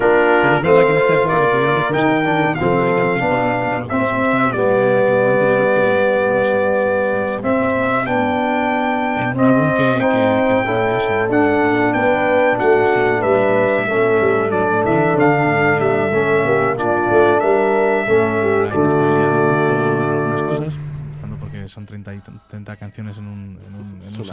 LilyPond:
<<
  \new Staff \with { instrumentName = "trumpet" } { \time 4/4 \tempo 4 = 93 ais'4 f''4 d''4 g''4 | f''2 e''4 d''4~ | d''2.~ d''8 e''8~ | e''8 g''2 dis''4 g''8~ |
g''4. fis''4 g''4 fis''8~ | fis''8 e''2 d''8 e''8 f''8~ | f''8 e''4. d''4 e''4~ | e''4 d''2. | }
  \new Staff \with { instrumentName = "horn" } { \time 4/4 f'4 c''4 ais'2 | a'4 g'2.~ | g'1~ | g'2.~ g'8 c''8~ |
c''8 a'2 b'4 fis'8~ | fis'8 b'4 a'2~ a'8~ | a'4. g'8 f'4 ais'4 | a'8 g'8 fis'2. | }
  \new Staff \with { instrumentName = "trombone" } { \time 4/4 d'4 c'8 f'4. dis'8 d'8 | c'4 d'4 c'4 b4~ | b2.~ b8 c'8~ | c'8 d'2 c'4 dis'8~ |
dis'8 e'4 d'2~ d'8~ | d'4. cis'4 d'4.~ | d'4 cis'4 d'2 | cis'4 a2. | }
  \new Staff \with { instrumentName = "tuba" } { \time 4/4 ais4 a4 ais4 dis4 | f4 b4 c'4 g4~ | g2.~ g8 c'8~ | c'8 b2 c'4.~ |
c'8 cis'4 d'4 b4 a8~ | a8 g4 a8 g8 fis8 e8 d8~ | d8 g8 a8 ais4 a8 g4 | a4 d2. | }
>>